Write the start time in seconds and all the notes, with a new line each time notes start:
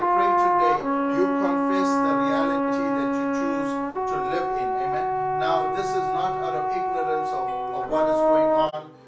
0.00 F4
0.79 C#4
3.94 F#4
7.91 D#4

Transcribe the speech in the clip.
pray today you confess the reality that you choose to live in. Amen. Now, this is not out of ignorance of, of what is going on.